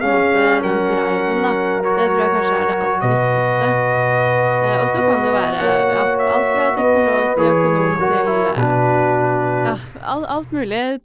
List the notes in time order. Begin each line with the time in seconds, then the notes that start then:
0.00 C#4 G#4 F5
0.60 F#3 A#4 F#5
1.83 F#4 C#5
3.00 B2 B4 D#5
4.96 B3
5.57 A#3 C#5 F#5
6.18 E5
6.74 B3 B4 D#5
7.36 E3 G#4 C#5
7.98 F#3 F#4 A#4
8.25 E4
8.55 B2 D4 F#4 B4